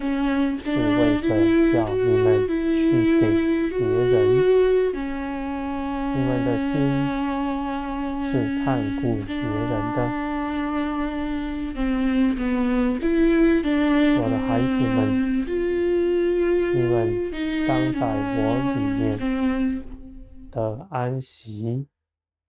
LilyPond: \new Staff \with { instrumentName = "viola" } { \time 4/4 \tempo 4 = 97 cis'4 d'4 e'4 fis'4 | e'2 fis'2 | cis'1~ | cis'2. d'4~ |
d'2. c'4 | b4 e'4 d'4 c'4~ | c'4 f'2. | dis'4 cis'2 c'4 | }